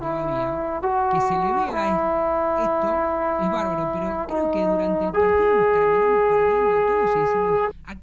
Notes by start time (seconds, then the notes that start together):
0.00 E4
0.82 F#4
1.71 E4
4.28 D#4
5.14 G#4